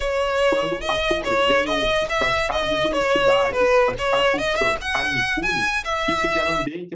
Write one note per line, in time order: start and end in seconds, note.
0.00 0.80 C#5
0.80 1.22 D#5
1.24 1.66 C#5
1.66 2.07 D#5
2.09 2.51 E5
2.51 2.92 D#5
2.92 3.52 C#5
3.52 3.94 B4
3.98 4.38 C#5
4.38 4.56 D#5
4.56 4.77 E5
4.81 5.42 F#5
5.42 5.84 G#5
5.84 6.66 E5